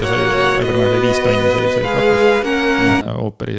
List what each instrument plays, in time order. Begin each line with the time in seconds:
0.00 cello A#3, viola F#4, violin C#5 F#5
0.60 cello B3, violin B4 D#5
1.81 cello G#3, viola G#4, violin F5
2.42 cello A#3, viola C#4, violin A#4 F#5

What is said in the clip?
ta sai, Aivar Mäe sai viis tonni, sai, sai rahvusooperis